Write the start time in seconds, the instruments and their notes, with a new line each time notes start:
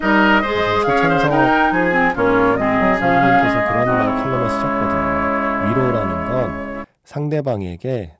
0.00 bassoon G3, clarinet D#4, oboe A#4, flute D#5
0.42 bassoon G#3, clarinet G#4, oboe C5
0.83 bassoon C#4, oboe C#5, flute F5
1.09 oboe C5
1.29 clarinet D#4, bassoon D#4, oboe A#4, flute G5
1.71 bassoon F3, oboe G#4, flute G#5
1.91 clarinet C4
2.14 bassoon A#3, clarinet C#4, oboe F4, flute C#5
2.56 bassoon G#3, clarinet C4, oboe G#4, flute D#5
2.79 bassoon F#3
2.98 bassoon F3, clarinet C#4, flute F5
3.21 bassoon F#3
3.42 bassoon G#3, flute D#5
3.63 clarinet A#3
3.84 bassoon G#2, clarinet C4, oboe F#4
4.05 oboe E4, flute C#5
4.28 bassoon C#3, clarinet G#3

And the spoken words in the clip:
예전에 서천석 그 선생님께서 그런 말 칼럼에 쓰셨거든요. 위로라는 건 상대방에게